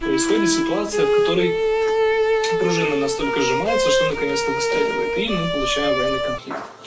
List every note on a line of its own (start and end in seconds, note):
0.01 0.90 E4
0.90 1.36 G#4
1.37 3.19 A4
3.19 3.65 A#4
3.66 4.12 C5
4.12 5.26 A#4
5.28 6.39 D5